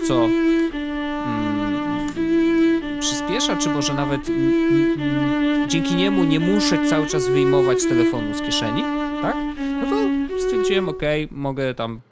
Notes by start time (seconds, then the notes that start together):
0.00 E4
0.72 D4
2.16 E4
2.81 D4
4.26 E4
4.98 D4
5.68 C#4
6.39 D4
7.09 F#4
7.81 E4
8.14 D4
9.56 C#4
10.29 F#4